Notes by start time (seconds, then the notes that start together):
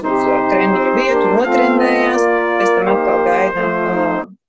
0.00 C3 D#4 G4 C5
0.71 C4
1.07 A#3 D4
1.42 A3 C4 F4 F5
1.79 D#5
2.13 A#3 D5
2.81 D#3 G4 C5
3.52 F3 A3 F4
3.91 D#4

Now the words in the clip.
uz treniņu vietu, notrenējās, pēc tam atkal gaida uh,